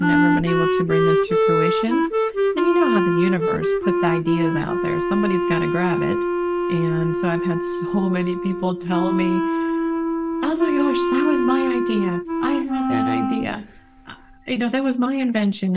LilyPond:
\new Staff \with { instrumentName = "clarinet" } { \time 4/4 \tempo 4 = 142 d'4 fis'4 g'4 a'4~ | a'8 e'8 a'8 g'8 f'2 | a'8 g'8 f'4 e'4 f'4~ | f'1~ |
f'1~ | f'4 e'2.~ | e'4 f'2.~ | f'4 e'4 c'2 | }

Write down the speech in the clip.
never been able to bring this to fruition. And you know how the universe puts ideas out there, somebody's got to grab it. And so I've had so many people tell me, oh my gosh, that was my idea. I had that idea. You know, that was my invention.